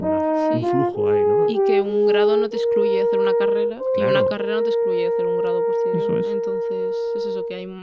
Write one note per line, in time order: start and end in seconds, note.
0.01 0.61 D#4
0.61 0.92 F4
0.94 1.53 G#4
1.53 1.85 G4
1.85 2.47 G#4
2.51 3.76 A#4
3.77 4.36 C5
4.36 7.79 A#4